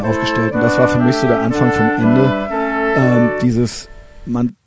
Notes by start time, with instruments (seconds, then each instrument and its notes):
0.00 bassoon A3, clarinet E4, oboe A4, flute C5
0.51 bassoon B3, clarinet D4, oboe F#4, flute D5
0.99 bassoon A3, oboe G4, flute E5
1.26 clarinet C#4
1.47 bassoon D3, clarinet D4, oboe A4, flute F#5
1.99 bassoon G3, oboe B4, flute E5
2.47 bassoon A3, clarinet C#4, oboe A4
2.96 bassoon D3, clarinet F#4, flute D5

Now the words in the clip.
aufgestellt. Und das war für mich so der Anfang vom Ende. Ähm, dieses, man,